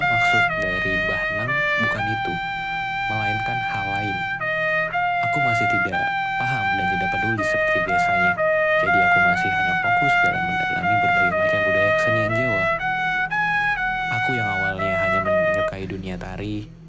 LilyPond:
\new Staff \with { instrumentName = "trumpet" } { \time 4/4 \tempo 4 = 122 f''4 dis''2 d''4 | g''1~ | g''4 dis''4 f''2 | g''2. dis''4 |
f''4 dis''4 f''4 fis''4 | f''4 fis''4 f''4 dis''4~ | dis''4 e''4 fis''4 gis''4 | fis''2 e''4 dis''4 | }